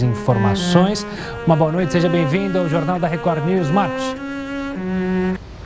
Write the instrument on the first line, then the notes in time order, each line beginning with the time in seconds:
cello
0.02 G#3
0.30 G3
0.58 F3
0.88 G#3
1.19 A#3
1.81 C4
2.35 C#4
2.97 A#3
3.58 C4
4.16 C#4
4.75 F#3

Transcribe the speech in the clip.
informações. Uma boa noite, seja bem-vindo ao Jornal da Record News. Marcos.